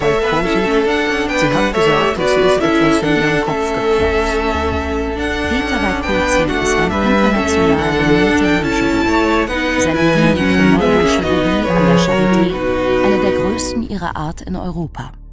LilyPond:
<<
  \new Staff \with { instrumentName = "violin" } { \time 4/4 \tempo 4 = 139 e''2 fis''4 g''8 fis''8 | e''4 d''4 e''4 fis''4 | e''1 | fis''2 g''4 fis''4 |
e''2 fis''4. g''8 | a''2 fis''4 gis''4 | fis''4 e''4 dis''4 cis''4~ | cis''4 b'2. | }
  \new Staff \with { instrumentName = "violin" } { \time 4/4 cis''8 b'8 a'2 b'4 | cis''4 b'4 a'2~ | a'1~ | a'2 b'4 fis'4 |
b'4 a'2.~ | a'4 cis''4 b'2~ | b'8 ais'8 gis'4 fis'8 b'4. | ais'4 fis'2. | }
  \new Staff \with { instrumentName = "viola" } { \time 4/4 a'4 e'8 cis'8 d'2 | a'8 g'8 fis'4 e'4 d'4 | cis'1 | d'1~ |
d'4 cis'4 d'2 | e'2 dis'4 e'8 dis'8 | cis'4 b8 cis'8 dis'4 gis'4 | fis'8 e'8 dis'2. | }
  \new Staff \with { instrumentName = "cello" } { \time 4/4 a8 b8 cis'8 a8 d'8 cis'8 b8 g8 | a4 b4 cis'4 d'4 | a1 | d'4 cis'4 b4 a4 |
g4 a4 d4 d'4 | cis'4 a4 b4 e4 | fis4 gis8 ais8 b4 f4 | fis4 b,2. | }
>>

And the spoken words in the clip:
Vaikosi. Sie hat gesagt, es ist etwas in ihrem Kopf geplatzt. Peter Vaikosi ist ein international renommierter Hirnchirurg. Seine Klinik für Neurochirurgie an der Charité, eine der größten ihrer Art in Europa.